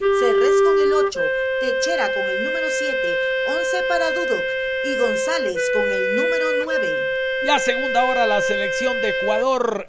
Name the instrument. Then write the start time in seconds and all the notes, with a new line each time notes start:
clarinet
0.01 G4
1.14 C5
5.54 B4
6.67 C5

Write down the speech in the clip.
Cerrés con el 8, Techera con el número 7, 11 para Dudok y González con el número 9. Ya segunda hora la selección de Ecuador